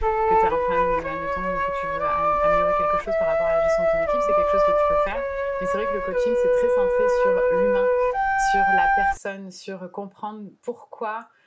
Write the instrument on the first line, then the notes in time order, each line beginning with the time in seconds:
flute
0.01 A4
0.49 B4
1.03 C#5
1.99 D5
3.06 E5
4.06 D5
5.12 C#5
6.12 B4
8.12 G5